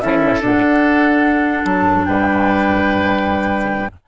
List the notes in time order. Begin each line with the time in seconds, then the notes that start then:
0.00 C#4 E4 A4 E5
0.40 D4 F#5
1.64 F#3 A5
2.05 G3 B4 G5